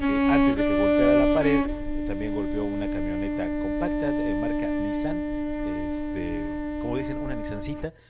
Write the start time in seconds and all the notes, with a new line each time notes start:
0.00 C#4
0.57 D4
1.40 C#4
1.66 D4